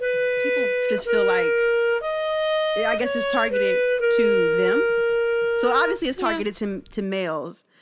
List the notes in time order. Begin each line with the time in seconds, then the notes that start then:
0.00 B4
1.05 A#4
2.01 D#5
3.01 C#5
3.51 B4
4.00 A#4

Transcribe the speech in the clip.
People just feel like I guess it's targeted to them. So obviously it's Yeah. targeted to to males.